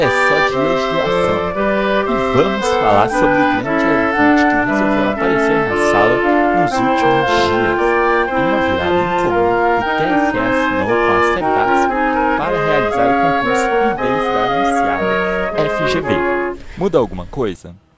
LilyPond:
<<
  \new Staff \with { instrumentName = "flute" } { \time 4/4 \tempo 4 = 116 g''4 e''4 d''2 | e''4 fis''4 g''4 e''4 | fis''4 e''2 d''4 | f''4 g''4 f''8 g''4.~ |
g''4 a''4 f''4 g''4 | gis''2 g''4 gis''4 | dis''4 f''4 fis''4 gis''8 fis''8 | f''4 dis''2 cis''4 | }
  \new Staff \with { instrumentName = "oboe" } { \time 4/4 d''4 c''2 b'4 | c''2 b'4 a'4~ | a'4 b'4 a'2~ | a'4 c''2 d''4 |
c''2 ais'2 | c''4 d''4 ais'4 gis'8 ais'8 | c''4 cis''2 dis''4~ | dis''8 cis''4. c''4 gis'4 | }
  \new Staff \with { instrumentName = "clarinet" } { \time 4/4 g'2 a'4 g'4~ | g'4 a'4 d'4 e'4 | d'2 cis'4 f'4~ | f'4 e'4 f'2 |
e'4 f'2 dis'4~ | dis'4 f'4 fis'8 f'8 dis'4 | gis'2 ais'4 gis'4~ | gis'4 ais'4 gis'8 fis'8 f'4 | }
  \new Staff \with { instrumentName = "bassoon" } { \time 4/4 b4 c'4 f4 g4 | c'4 b8 a8 b4 cis'4 | d'4 g4 a4 d4 | d'4 c'8 ais8 a4 ais4 |
c'4 f4 ais4 dis'8 d'8 | c'4 ais4 dis'8 cis'8 c'4 | gis4 cis'4 c'8 ais8 c'4 | cis'4 fis4 gis4 cis4 | }
>>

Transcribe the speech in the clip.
é só de legislação. E vamos falar sobre o grande elefante que resolveu aparecer na sala nos últimos dias. Em uma virada incomum, o TSE assinou com a Sebras para realizar o concurso em vez da anunciada FGV. Muda alguma coisa?